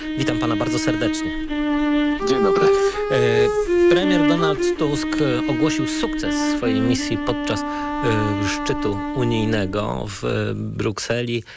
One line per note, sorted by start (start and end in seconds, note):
0.00 1.46 D#4
1.48 2.19 D4
2.19 2.92 G4
2.92 3.66 G#4
3.67 4.01 F4
4.01 4.38 D4
4.38 4.56 G4
4.57 4.76 F4
4.77 6.23 D#4
6.23 6.60 D4
6.62 6.97 C4
6.97 9.90 D4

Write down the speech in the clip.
Witam pana bardzo serdecznie. Dzień dobry. Premier Donald Tusk e, ogłosił sukces swojej misji podczas y, szczytu unijnego w y, Brukseli.